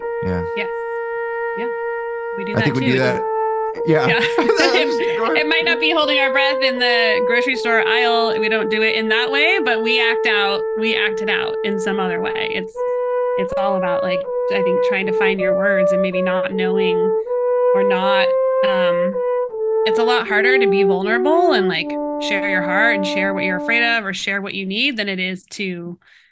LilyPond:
\new Staff \with { instrumentName = "horn" } { \time 4/4 \tempo 4 = 80 ais'1 | a'4 ais'2. | c''4 b'4 a'2~ | a'1~ |
a'4 b'4 cis''4 b'4 | a'8 d''4 cis''8 a'4 b'4 | c''4. b'8 a'4 g'4 | fis'4 d'2. | }